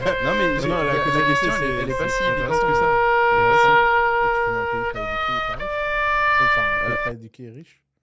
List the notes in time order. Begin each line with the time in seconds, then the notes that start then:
0.00 C5
0.62 C#5
1.88 C5
2.49 A#4
4.94 D#5
5.59 D5